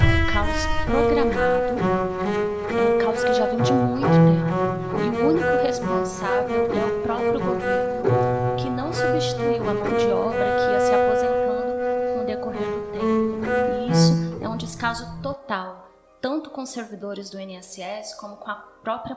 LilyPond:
\new Staff \with { instrumentName = "double bass" } { \time 4/4 \tempo 4 = 134 e'4 dis'4 ais4 b4 | fis4 gis4 ais4 b4 | b,4 e4 fis4 gis8 ais8 | b4 fis4 b8 ais8 gis4 |
ais8 fis8 b4 b,2 | b4 ais8 gis8 ais4 b4~ | b1 | gis4 a4 b4 e4 | }